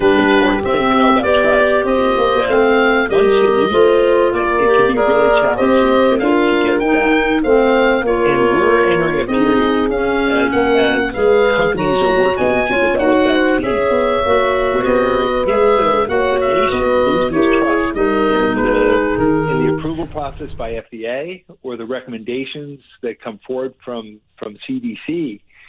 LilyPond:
<<
  \new Staff \with { instrumentName = "oboe" } { \time 4/4 \tempo 4 = 97 b'4 e''4 d''4 dis''4 | f''4 dis''2 d''4 | ais'4 dis''4 f''4 g''4 | f''4 cis''2 dis''4 |
f''4 fis''4 f''4 ais''4 | gis''4 fis''4 e''2 | dis''4 e''4 fis''8 e''8 dis''4 | cis''4 dis''4 b'4 ais'4 | }
  \new Staff \with { instrumentName = "horn" } { \time 4/4 g'2 d''4 c''4~ | c''4 ais'4 c''4 ais'4 | d''4 c''4 ais'2 | c''4 ais'2 gis'4~ |
gis'4 ais'4 b'4 cis''4 | dis''8 cis''4 c''8 cis''2 | b'2 cis''4 b'4 | ais'8 gis'8 ais'4 gis'4. g'8 | }
  \new Staff \with { instrumentName = "clarinet" } { \time 4/4 d'4 c'4 g'2 | c'4 g'4 f'4. g'8 | gis'4 g'4 f'4 dis'4 | c'4 f'2 dis'4 |
cis'2 gis'4 fis'4~ | fis'8 f'8 fis'4 gis'4 fis'4~ | fis'4 gis'4 fis'2 | g'8 gis'8 dis'2. | }
  \new Staff \with { instrumentName = "tuba" } { \time 4/4 g4 c'4 b4 c'8 ais8 | a4 g4 a4 ais4~ | ais4 c'4 d'4 dis'4 | a4 ais2 c'4 |
cis'4 ais4 gis4 fis4 | b8 cis'8 dis'4 cis'8 b8 ais4 | b4 gis4 ais4 b4 | e'4 g4 gis4 dis4 | }
>>